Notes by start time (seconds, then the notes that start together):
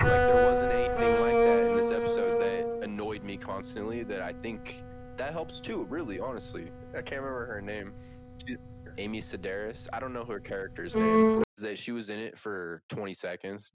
0.02 B3
0.96 A#3
2.86 B3
10.94 A3